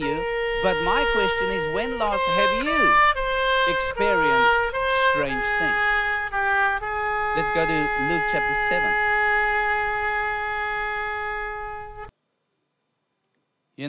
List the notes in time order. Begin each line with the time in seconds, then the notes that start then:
0.00 A#4
2.11 C5
2.65 D5
3.15 C5
3.96 A#4
4.72 C5
5.28 G#4
6.31 G4
6.80 G#4